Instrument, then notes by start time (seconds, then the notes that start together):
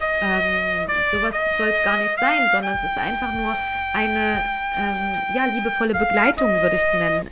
trumpet
0.00 D#5
0.87 D5
1.32 D#5
2.17 F5
2.62 G5
5.92 F5
6.36 D#5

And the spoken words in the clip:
ähm, sowas soll es gar nicht sein, sondern es ist einfach nur eine ähm, ja, liebevolle Begleitung, würde ich es nennen.